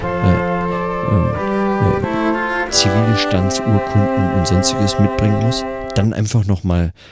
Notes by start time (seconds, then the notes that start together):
0.00 F3 A4 C5 F5
0.69 D5
1.35 G3 G4 B4
2.01 A3 E4 A4 C5
2.34 F4
2.69 B3 E4 G4 D5
3.03 D4
3.35 C4 E5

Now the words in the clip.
äh, ähm, äh, Zivilstandsurkunden und sonstiges mitbringen muss, dann einfach nochmal